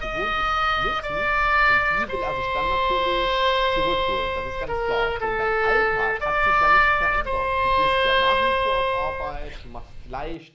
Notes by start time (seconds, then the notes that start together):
0.00 D#5
1.02 D5
2.08 C5
4.67 A#4
5.20 A4
6.20 D5
7.25 C5